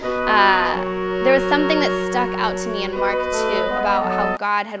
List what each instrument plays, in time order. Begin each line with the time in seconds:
0.00 bassoon B2, clarinet F#4, oboe B4, flute D#5
0.70 bassoon F#3, oboe A#4, flute C#5
2.91 bassoon B3, oboe B4, flute D#5
3.31 bassoon A3
3.66 bassoon G#3, clarinet B3
4.01 bassoon F#3, oboe A4